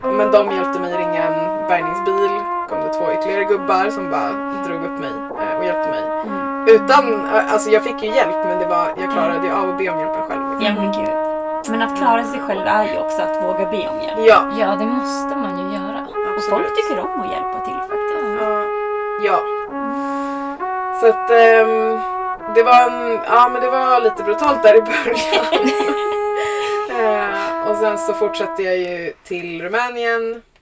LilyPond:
\new Staff \with { instrumentName = "trombone" } { \time 4/4 \tempo 4 = 67 c'8 cis'8 dis'4 f'4 dis'4 | cis'2 dis'4 cis'4~ | cis'4 dis'4 cis'4 dis'8 cis'8 | dis'4 cis'4 dis'2 |
cis'2 gis'4 fis'4 | gis'2 cis'4 fis'4~ | fis'4 e'4 fis'4 e'4 | dis'8 gis'4. fis'8 e'4. | }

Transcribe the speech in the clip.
men de hjälpte mig ringa en bärgningsbil. kom det två ytterligare gubbar som bara drog upp mig eh, och hjälpte mig. Utan, eh, alltså jag fick ju hjälp men det var, jag klarade ju av att be om hjälpen själv. Liksom. Ja men gud. Men att klara sig själv är ju också att våga be om hjälp. Ja, Ja, det måste man ju göra. absolut. Och folk tycker om att hjälpa till faktiskt. Ja. ja. Så att ehm, det var en, ja men det var lite brutalt där i början. eh, och sen så fortsatte jag ju till Rumänien